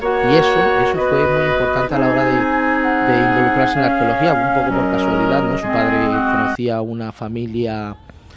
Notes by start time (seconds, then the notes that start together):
0.00 A#3 F#4 C#5 F#5
0.94 B3 B4 D#5
1.88 C4 D#4 G#4 G#5
2.82 F#5
3.74 C#4 F5
4.69 F#3 A#4 D#5
5.62 G#3 C4 G#4
6.12 F#4